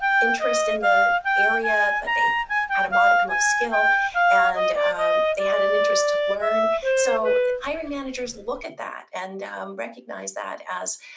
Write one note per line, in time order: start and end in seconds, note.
0.00 0.39 G5
0.39 0.80 D#5
0.81 1.22 F5
1.24 1.62 G5
1.62 2.03 G#5
2.05 2.47 A#5
2.48 2.68 G#5
2.68 2.89 G5
2.90 3.28 F5
3.28 3.69 G#5
3.70 4.11 G5
4.13 4.54 F5
4.54 4.74 D#5
4.74 4.95 D5
4.96 5.37 D#5
5.37 6.39 D5
6.39 6.81 E5
6.82 7.21 C5
7.21 7.63 B4